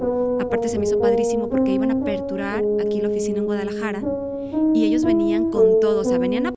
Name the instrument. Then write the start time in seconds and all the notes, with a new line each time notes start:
tuba
0.00 B3
0.49 A#3
0.75 G#3
1.00 A#3
1.50 C4
2.01 C#4
2.50 G#3
4.02 C#4
4.52 D#4
5.03 E4
5.54 A3
6.03 B3